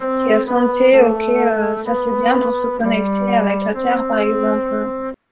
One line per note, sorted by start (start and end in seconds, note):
0.00 0.46 C4
0.46 0.92 B3
0.92 1.85 A3
1.85 2.78 B3
2.83 3.73 G3
3.73 5.13 C4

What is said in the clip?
qui a senti, ok, euh, ça c'est bien pour se connecter avec la Terre, par exemple.